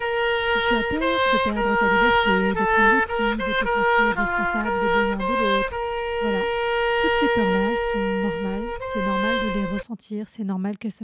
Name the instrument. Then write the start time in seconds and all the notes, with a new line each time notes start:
oboe
0.00 A#4
1.00 C5
1.55 A#4
2.55 A4
3.08 A#4
3.39 C5
3.64 A#4
4.15 F4
4.64 A#4
5.19 C5
5.71 A#4
8.80 C5